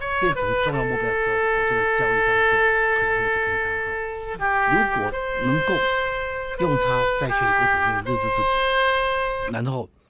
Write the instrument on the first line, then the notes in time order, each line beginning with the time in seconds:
oboe
0.00 C#5
0.35 B4
0.72 A4
4.38 G4
5.12 C5
6.58 B4
7.28 G4
8.05 C5